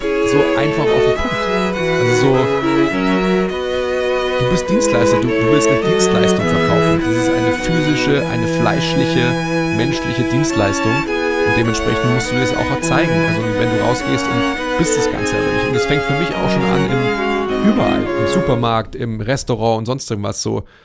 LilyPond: <<
  \new Staff \with { instrumentName = "violin" } { \time 4/4 \tempo 4 = 103 cis''4. dis''8 e''4 fis''4 | e''2 dis''2 | b'4 cis''4 dis''4 e''4 | fis''2 gis''2~ |
gis''2 a''4 gis''4 | fis''2 gis''4 fis''4~ | fis''2 gis''4 f''4 | dis''8 f''16 fis''16 f''4 dis''4 cis''4 | }
  \new Staff \with { instrumentName = "violin" } { \time 4/4 gis'4 a'4 b'2~ | b'8 ais'16 gis'16 ais'4 b'2~ | b'4 a'2 gis'4 | b'1~ |
b'2 cis''4 gis'4 | cis''4 b'2. | cis''4 b'8 a'8 gis'2 | ais'4 gis'8 fis'4 f'4. | }
  \new Staff \with { instrumentName = "viola" } { \time 4/4 e'4. fis'8 gis'4 fis'4 | gis'8 e'8 cis'8 fis'2~ fis'8 | e'2 fis'4 b8 e'8~ | e'4 dis'4 e'2~ |
e'1~ | e'4 dis'4 e'4 dis'4 | cis'4 dis'2 cis'4~ | cis'2 c'4 gis4 | }
  \new Staff \with { instrumentName = "cello" } { \time 4/4 cis'8 b8 a4 gis8 fis8 e8 dis8 | cis4 fis4 b2 | gis4 a4 fis4 e4 | b4 b,4 e2~ |
e4 e'4 cis'4 b4 | a4 b4 e4 b4 | ais4 b4 c'4 cis'4 | fis4 gis4 gis,4 cis4 | }
>>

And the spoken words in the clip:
so einfach auf den Punkt. Also so, du bist Dienstleister, du, du willst eine Dienstleistung verkaufen. Das ist eine physische, eine fleischliche, menschliche Dienstleistung. Und dementsprechend musst du dir das auch zeigen. Also wenn du rausgehst und bist das Ganze aber nicht. Und das fängt für mich auch schon an im, überall, im Supermarkt, im Restaurant und sonst irgendwas so,